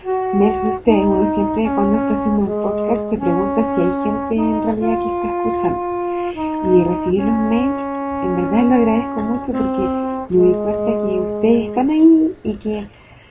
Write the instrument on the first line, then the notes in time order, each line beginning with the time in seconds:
saxophone
0.00 F#4
0.83 D#4
1.60 C#4
2.40 G#3
3.16 C#4
4.34 D#4
4.76 F4
6.32 D#4
7.12 C#4
9.48 C4
10.29 G#3